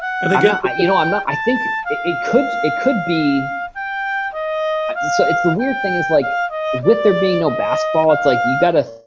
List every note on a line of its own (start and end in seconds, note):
0.00 0.62 F#5
0.63 1.25 G5
1.27 1.84 A5
1.84 3.69 F5
3.74 4.32 G5
4.32 4.94 D#5
4.94 5.56 F5
5.58 6.19 G5
6.20 6.49 F5
6.49 6.80 D#5
6.82 7.44 D5
7.44 8.06 D#5
8.07 8.67 F5